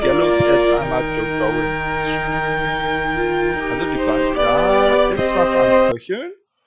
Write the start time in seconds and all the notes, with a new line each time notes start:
0.00 A#3 F4 A#4 D5
0.81 D#3 D#4 G5
3.16 F4
3.53 D#4 G4
3.96 C5
4.35 B3 D5
5.15 C4 C5 D#5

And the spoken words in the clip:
Gallows erst einmal Joe Doring ausschalten. Also die da ist was am Köcheln